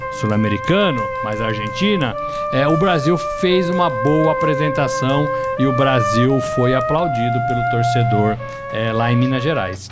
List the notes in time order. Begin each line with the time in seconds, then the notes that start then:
0.00 C5
2.11 D5
3.49 C5
5.56 D5
6.27 D#5
6.97 F5
8.37 C#5